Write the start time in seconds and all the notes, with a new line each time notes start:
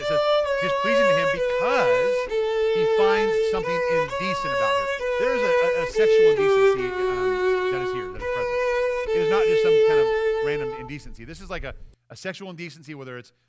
0.00 D5
0.45 C#5
1.36 B4
2.29 A4
3.63 B4
4.09 C#5
4.99 B4
5.94 A4
6.37 G4
6.79 F#4
8.20 B4
9.06 A4